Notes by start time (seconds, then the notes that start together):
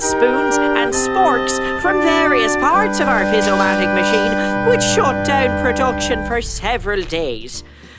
0.00 D#4 G4 A#4 G5
0.48 D4
0.89 C4 D#5 A5
1.82 D4 F#4 D5
2.70 G3 D4 B4 G5